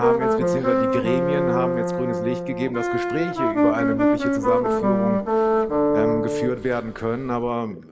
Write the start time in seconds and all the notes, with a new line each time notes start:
0.00 A#3
0.18 A3
0.39 F3
0.62 C4
1.03 F3
2.73 F4
3.35 E4
3.54 D4
3.74 C#4
3.98 D4
4.18 C#4
4.42 B3
4.62 A3
4.81 G3
5.25 A3
5.68 D3